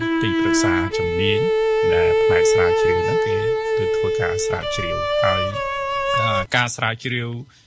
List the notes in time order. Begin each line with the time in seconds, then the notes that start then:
0.00 E4
0.91 A4
4.62 D5
5.53 C#5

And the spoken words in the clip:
ទីប្រឹក្សាជំនាញដែលផ្នែកស្រាវជ្រាវហ្នឹងគេគឺធ្វើការស្រាវជ្រាវហើយការស្រាវជ្រាវ